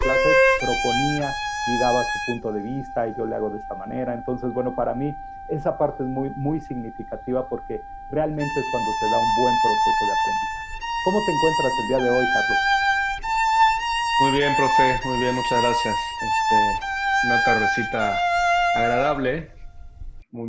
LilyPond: \new Staff \with { instrumentName = "violin" } { \time 4/4 \tempo 4 = 100 c''4 g''4 gis''2 | g''1~ | g''1~ | g''2 a''2~ |
a''2 ais''2 | g''2 a''4 ais''4 | a''4 ais''2 a''4 | g''2 f''2 | }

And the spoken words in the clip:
clases proponía y daba su punto de vista y yo le hago de esta manera. Entonces, bueno, para mí esa parte es muy, muy significativa porque realmente es cuando se da un buen proceso de aprendizaje. ¿Cómo te encuentras el día de hoy, Carlos? Muy bien, profe, muy bien, muchas gracias. Este, una tardecita agradable. Muy,